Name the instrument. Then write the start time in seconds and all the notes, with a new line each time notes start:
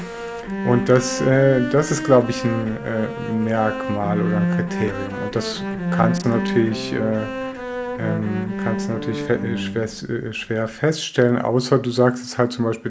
cello
0.00 A#3
0.47 G3
0.88 C4
1.35 D4
1.78 D#4
2.21 C4
2.68 A#3
3.55 C4
4.02 F3
4.67 G3
4.90 C4
5.10 B3
5.34 A3
5.57 G3
5.77 F3
6.22 G3
6.69 C3
7.15 C4
7.55 B3
7.99 E3
8.25 F#3
8.47 G3
8.92 D3
9.33 G2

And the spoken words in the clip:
Und das, äh, das ist, glaube ich, ein äh, Merkmal oder ein Kriterium. Und das kannst du natürlich, äh, ähm, kannst du natürlich schwer, äh, schwer feststellen, außer du sagst es halt zum Beispiel